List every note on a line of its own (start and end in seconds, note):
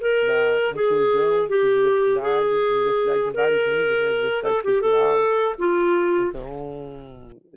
0.00 0.74 A#4
0.75 1.48 G#4
1.48 2.21 G4
2.21 3.32 G#4
3.33 4.43 A#4
4.43 4.61 A4
4.64 4.81 G4
4.81 5.55 A4
5.58 6.32 F4